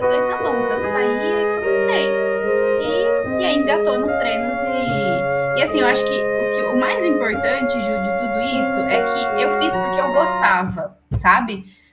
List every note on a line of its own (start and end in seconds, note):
0.00 0.40 B3
0.00 0.81 F#4
0.00 1.61 B4
0.00 4.06 D#5
0.40 0.81 A#3
0.81 1.63 G#3
0.81 1.61 G#4
1.61 2.41 G3
1.61 3.23 A#4
1.61 2.43 C#5
2.41 2.82 G#3
2.41 2.85 C5
2.83 3.24 A#3
2.83 3.25 C#5
3.23 3.64 C4
3.23 8.90 G#4
3.23 4.46 D#5
3.64 4.05 G#3
4.05 4.86 C#4
4.05 5.67 F5
4.47 4.66 C#5
4.66 4.86 C5
4.87 5.68 C#3
4.87 5.69 C#5
5.67 7.30 G#3
5.67 7.32 C5
5.67 7.29 D#5
7.31 8.52 C#4
7.31 10.52 C#5
7.31 9.72 F5
8.52 8.90 C4
8.90 9.29 A#3
8.90 10.12 F#4
9.29 9.70 G#3
9.72 10.52 F#3
9.72 10.52 A#5
10.13 10.52 F4